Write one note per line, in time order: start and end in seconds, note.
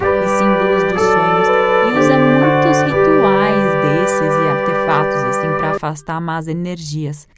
0.00 0.97 G3
0.00 0.95 G4
0.00 0.96 B4
0.00 5.78 D5
0.95 1.92 F#3
0.95 1.92 A4
0.95 1.44 A4
1.45 1.94 B4
1.92 2.89 D3
1.92 2.42 G4
1.92 2.90 C5
2.42 2.90 F#4
2.90 5.78 G3
2.90 5.78 G4
2.90 5.78 B4